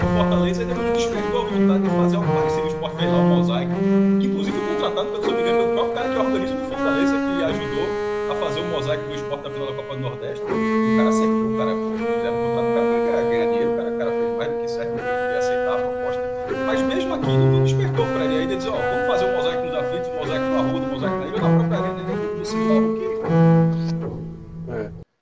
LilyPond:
\new Staff \with { instrumentName = "double bass" } { \time 4/4 \tempo 4 = 80 f4 ais8 gis8 g8 f8 dis4 | f4 g4 gis4 ais4 | c'4 cis'4 gis2~ | gis2 a2 |
ais1 | b2 c'4 c4 | c'4 b2 c'4 | fis8 e8 fis8 gis8 a4 e4 | }